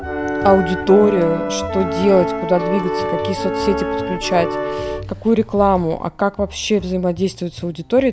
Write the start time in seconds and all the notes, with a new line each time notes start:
0.00 D3 D4 F#4 F#5
0.84 G3 B4 E5
1.69 A3 C#4 A4
2.48 D3 F#4 D5
3.34 A3 C#4 C#5
4.19 D3 F#4 D5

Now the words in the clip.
аудиторию, что делать, куда двигаться, какие соцсети подключать, какую рекламу, а как вообще взаимодействовать с аудиторией.